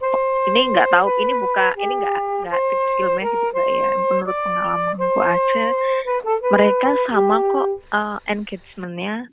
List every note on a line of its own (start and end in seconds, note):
0.00 1.03 C5
1.03 1.74 B4
1.74 2.45 G4
2.50 3.20 C5
3.20 3.52 A#4
3.52 4.24 C5
4.24 4.96 D5
4.98 6.04 C5
6.04 6.22 B4
6.23 6.40 A4
6.40 7.10 B4
7.10 7.82 G4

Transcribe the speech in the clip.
ini nggak tahu ini buka ini nggak nggak tips ilmiah gitu nggak ya? Menurut pengalamanku aja mereka sama kok uh, engagementnya.